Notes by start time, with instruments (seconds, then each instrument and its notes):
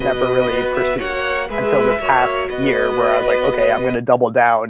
0.00 cello B2, viola F#4, violin B4 D#5
0.49 cello B3
0.74 violin E5
0.98 cello A#3, violin C#5 F#5
1.49 cello G#3, viola G#4, violin B4 E5
1.99 cello A#3, viola F#4, violin C#5
2.49 cello B3, violin B4 D#5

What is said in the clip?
never really pursued until this past year, where I was like, okay, I'm going to double down.